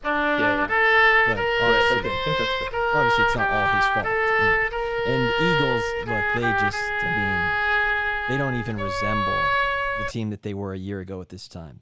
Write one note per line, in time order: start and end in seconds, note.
0.03 0.68 D4
0.68 1.35 A4
1.35 2.03 A#4
2.03 2.70 C5
2.72 3.37 A#4
3.37 4.03 G4
4.03 4.70 A4
4.71 6.06 A#4
6.06 6.40 G#4
6.41 6.71 G4
6.71 8.74 G#4
8.77 10.11 C#5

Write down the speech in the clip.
yeah, yeah. But Right. obviously, Okay. I think that's fair. obviously it's not all his fault, you know. And Eagles, look, they just, I mean, they don't even resemble the team that they were a year ago at this time.